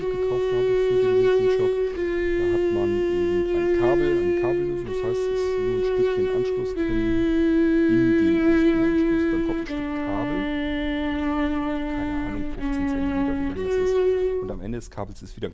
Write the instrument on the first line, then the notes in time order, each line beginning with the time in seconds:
viola
0.00 F#4
1.95 F4
4.86 F#4
6.76 E4
9.67 D4
12.59 C#4
13.55 F#4